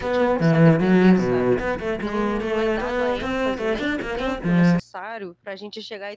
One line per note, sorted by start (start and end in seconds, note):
0.01 0.40 B3
0.40 0.80 E3
0.80 1.18 F#3
1.18 1.58 B2
1.59 1.79 B3
1.79 1.99 A3
2.01 2.40 G#3
2.40 2.80 A3
2.80 3.20 B3
3.20 3.58 C4
3.58 3.78 A3
3.78 3.98 D4
4.01 4.19 A#3
4.19 4.39 C4
4.44 4.80 F3